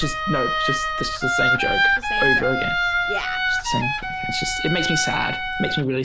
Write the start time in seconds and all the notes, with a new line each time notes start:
0.00 D#5
1.20 F5
1.58 G5
2.02 G#5
2.42 F5
3.21 F#5
3.64 A#5
3.81 G#5
4.01 F#5